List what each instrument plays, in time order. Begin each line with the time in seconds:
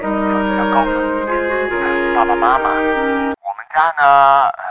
0.00 bassoon G3, clarinet D#4, oboe A#4, flute D#5
0.47 flute C#5
0.84 bassoon G#3, flute C5
1.26 clarinet F4, oboe G#4
1.48 clarinet F#4
1.69 bassoon C#3, clarinet F4, flute A#4
2.51 bassoon D#3, clarinet D#4, oboe G4
2.94 clarinet C#4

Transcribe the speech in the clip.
就是想告诉你，还有你爸爸妈妈，我们家呢，